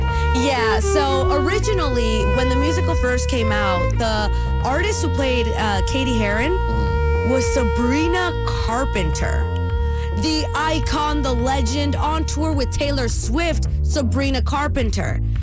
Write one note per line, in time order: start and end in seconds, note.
0.00 0.55 A#4
0.55 0.81 A4
0.81 1.08 G4
1.08 1.62 F#4
1.62 3.37 B4
3.37 3.92 C5
3.95 13.08 A#4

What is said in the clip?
Yeah, so originally, when the musical first came out, the artist who played uh, Cady Heron was Sabrina Carpenter. The icon, the legend on tour with Taylor Swift, Sabrina Carpenter.